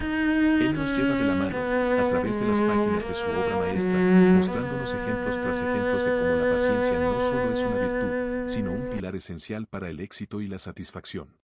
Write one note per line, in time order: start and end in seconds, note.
0.00 0.74 D#4
0.75 1.50 C#4
1.51 2.25 B3
2.25 3.00 G#3
3.00 3.74 A#3
3.74 4.47 F#3
4.47 8.97 B3